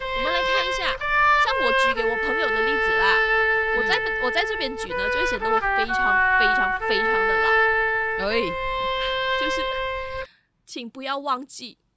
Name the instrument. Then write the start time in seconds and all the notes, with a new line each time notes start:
oboe
0.00 C5
1.00 D5
1.48 C5
1.95 A4
4.89 B4
5.40 A4
5.61 G4
5.88 F#4
6.79 A4
8.30 C5